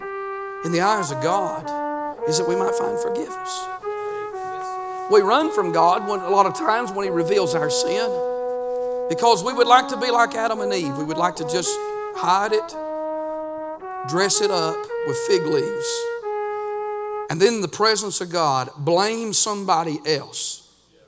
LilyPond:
\new Staff \with { instrumentName = "trombone" } { \time 4/4 \tempo 4 = 111 g'4. f'8 dis'4 d'4 | ais2 fis'4 gis'4 | fis'2 gis'4 fis'4~ | fis'4 b2.~ |
b4. cis'2 b8 | cis'8 dis'8 b8 gis'4 fis'8 e'8 dis'8~ | dis'4. fis'4 gis'4 ais'8~ | ais'2 gis'2 | }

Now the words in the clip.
in the eyes of God is that we might find forgiveness. We run from God when, a lot of times when He reveals our sin because we would like to be like Adam and Eve. We would like to just hide it, dress it up with fig leaves, and then in the presence of God, blame somebody else.